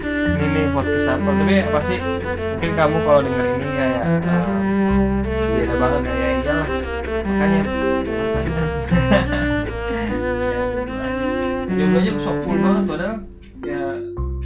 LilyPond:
\new Staff \with { instrumentName = "cello" } { \time 4/4 \tempo 4 = 149 d'4 cis'4 d'4 g4 | a8 b8 c'8 b8 a8 gis8 a4 | b4 c'4 e8 f8 g4~ | g4 a4 b4 c'4 |
d'8 c'8 ais8 a8 g4 c'4 | a4 ais4 c'4 d'4 | ais4 b2 c'4~ | c'4 fis4 d4 g4 | }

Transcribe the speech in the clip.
ini nih podcast apa? Tapi apa sih? Mungkin kamu kalau denger ini kayak um, beda banget kan ya iyalah. Makanya punya pasangan. Ya jomblo aja. Ya, jomblo aja sok cool banget padahal ya